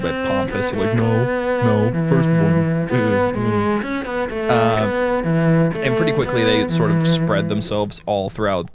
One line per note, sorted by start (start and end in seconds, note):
0.00 0.48 C4
0.50 0.73 B3
0.73 0.97 A3
0.99 1.92 B3
1.92 2.88 E3
2.89 3.34 B3
3.34 3.81 G#3
3.82 4.05 C#4
4.05 4.29 B3
4.29 4.77 A3
4.79 5.23 B3
5.23 5.71 E3
5.73 6.21 A3
6.25 6.69 B3
6.69 7.64 E3